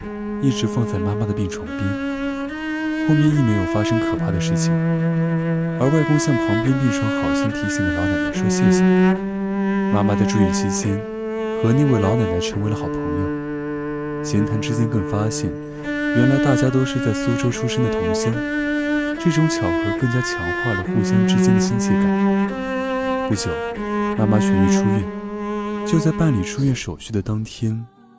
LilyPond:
\new Staff \with { instrumentName = "cello" } { \time 4/4 \tempo 4 = 72 gis2 cis'4 dis'4 | e'4 e2 e'4 | cis'4 d'4 fis4 g4~ | g4 a2 d4~ |
d2. d'4 | cis'4 a4 d'4 e'4 | f'4 fis4 g4 c'4 | ais8 gis8 g4 gis2 | }